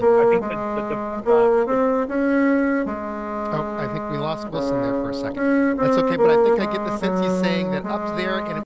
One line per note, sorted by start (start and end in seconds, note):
0.00 0.40 A#3
0.40 1.22 G#3
1.24 1.66 A#3
1.66 2.07 C4
2.08 2.85 C#4
2.85 4.50 G#3
4.51 5.33 C#3
5.35 5.76 C#4
5.76 6.17 C4
6.17 6.58 A#3
6.58 6.99 G#3
7.00 7.82 F#3
7.82 8.63 G#3